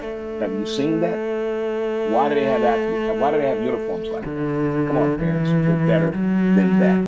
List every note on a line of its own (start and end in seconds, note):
0.00 4.22 A3
4.24 5.18 D3
5.18 6.12 E3
6.13 7.06 F#3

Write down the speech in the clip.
Have you seen that? Why do they have athlete? Why do they have uniforms like that? Come on, parents, we're better than that.